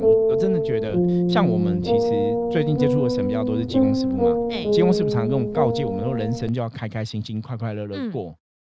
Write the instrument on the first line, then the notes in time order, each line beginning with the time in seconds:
tuba
0.00 A3
0.91 F3
1.85 A#3
2.76 B3
3.73 C4
4.17 A#3
4.63 G#3
5.54 A#3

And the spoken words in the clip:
我我真的觉得，像我们其实最近接触的神比较多是济公师傅嘛，对，济公师傅常常跟我们告诫我们说，人生就要开开心心、快快乐乐嗯过。